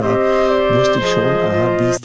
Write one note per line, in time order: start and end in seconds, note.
0.00 0.98 C4
0.00 0.99 G4
0.00 1.97 C5
0.00 0.49 D#5
0.49 0.98 D5
0.99 1.97 F3
0.99 1.49 G#4
0.99 1.97 D#5
1.49 1.97 F4